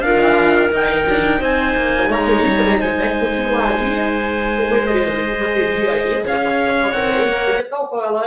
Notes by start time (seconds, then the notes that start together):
0.00 D4 F4 A#4 F5
0.71 D#4 G5
1.08 D4
1.39 C4 C5 G#5
1.76 A#3
2.09 G#3 C#5 A#5
2.46 G3
2.79 G#3 C5 G#5
4.86 G#4 D#5
6.25 C#4 C#5 F5
6.92 C4 A#4 F#5
7.26 A#3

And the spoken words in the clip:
para a EZ Então, o acionista da EZTEC continuaria como uma empresa que manteria ainda né, a participação EZEM, que seria tal qual ela